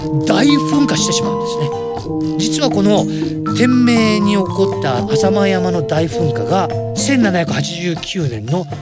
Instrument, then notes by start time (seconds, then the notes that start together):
tuba
0.00 D#3
0.98 A#3
2.05 D#3
4.05 F3
4.55 G3
5.06 A3
6.11 A#3